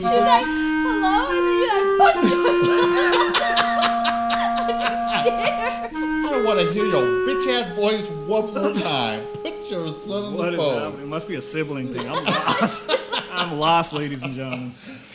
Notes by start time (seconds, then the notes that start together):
0.02 A#3
0.41 D#4
1.27 F4
1.70 G4
2.14 F4
3.37 A#3
5.91 D#4
6.30 G#4
6.76 F#4
7.58 G#4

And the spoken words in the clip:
She's such- like, "Hello," and then you're like, "Bonjour." I'd be scared. I don't want to hear your bitch ass voice one more time. Put your son on What the is phone. happening? It must be a sibling thing. I'm lost. I'm lost, ladies and gentlemen.